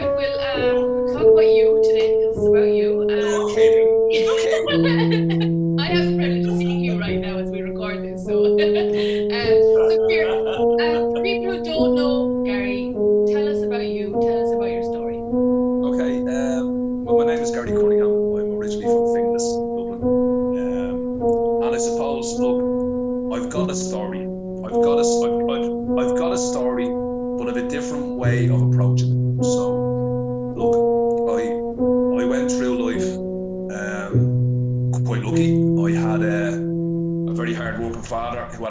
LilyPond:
\new Staff \with { instrumentName = "tuba" } { \time 4/4 \tempo 4 = 51 cis'8 b8 a4 gis4 a4 | e4 f4 fis4 gis4 | a4 ais4 b4 gis4 | ais4 b4. ais8 gis4 |
ais4 b4 ais4 b4 | fis4 ais4 b2 | b,4 b4 ais4 b4 | fis4 b,4 e2 | }